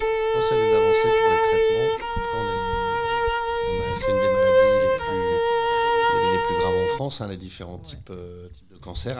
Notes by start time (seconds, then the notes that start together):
0.00 A4
2.00 A#4
4.01 C5
4.99 A#4